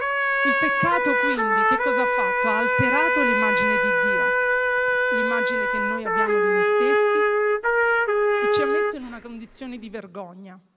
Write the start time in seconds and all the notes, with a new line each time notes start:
0.00 C#5
0.91 B4
1.37 A4
1.78 B4
6.05 A4
6.27 G#4
7.63 A#4
8.07 G#4